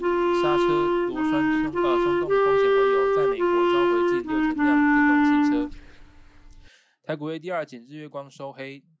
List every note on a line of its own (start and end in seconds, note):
0.00 1.12 F4
1.12 1.68 D#4
1.72 2.26 F4
2.26 3.37 G4
3.37 4.21 F4
4.24 4.52 D#4
4.55 5.69 D4